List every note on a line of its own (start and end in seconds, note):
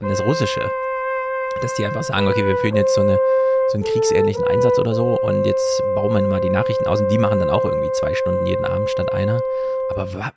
0.02 2.15 C5
2.15 2.70 B4
2.71 3.79 C5
3.81 4.33 A4
4.33 4.87 B4
4.89 10.27 C5